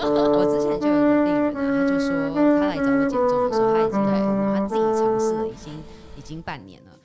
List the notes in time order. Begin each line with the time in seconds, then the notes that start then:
0.00 D3
0.79 D4
1.53 C#4
2.33 D4
2.74 C#4
3.11 B3
3.49 A3
3.91 G3
4.69 A3